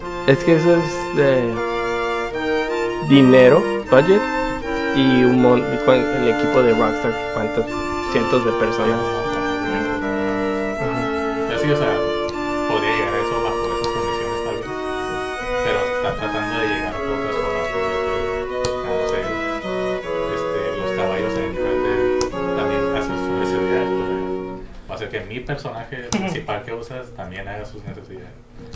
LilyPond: <<
  \new Staff \with { instrumentName = "violin" } { \time 4/4 \tempo 4 = 78 a''2 f''4 g''8 a''16 ais''16~ | ais''4 a''4 g''4 f''4~ | f''2 a''4 g''4~ | g''4 e''2 d''4 |
a''4 ais''2 fis''4~ | fis''4 gis''4 e''2 | dis''4 e''8 dis''8 cis''2 | b'4 cis''4 ais'2 | }
  \new Staff \with { instrumentName = "viola" } { \time 4/4 c''2 d''4 ais'4 | dis''8 ais'8 c''4 ais'8 a'4.~ | a'2 d''2~ | d''8 c''8 ais'4 a'2 |
d''2. dis''4~ | dis''2 cis''2 | b'2. ais'4 | fis'4 gis'4 fis'2 | }
  \new Staff \with { instrumentName = "clarinet" } { \time 4/4 f'2. dis'8 f'8 | g'8 f'8 dis'4 e'4 d'4~ | d'2 f'2 | d'2 cis'4 f'4~ |
f'2. fis'4 | b'4 dis'4 gis'4 fis'4~ | fis'4 e'8 fis'8 gis'4 fis'8 e'8 | dis'4 cis'2. | }
  \new Staff \with { instrumentName = "bassoon" } { \time 4/4 f2 ais4 dis4 | g4 c'4 cis'4 d'4 | d4 d'4. c'8 ais4~ | ais8 a8 g4 a4 d4 |
d'4 ais2 dis'4 | b4 gis4 cis'8 b8 ais4 | b8 ais8 gis8 fis8 e4 fis4 | b,4 f4 fis2 | }
>>